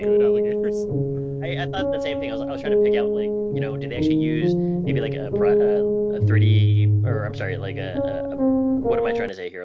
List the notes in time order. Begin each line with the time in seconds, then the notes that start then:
0.00 G#3
0.90 C#3
1.77 C#4
2.63 G#3
3.51 C#3
3.96 D#3
4.40 F3
4.86 C#3
5.31 G#3
6.19 G#2
7.05 C#3
7.94 C#4
8.37 C4
8.84 A#3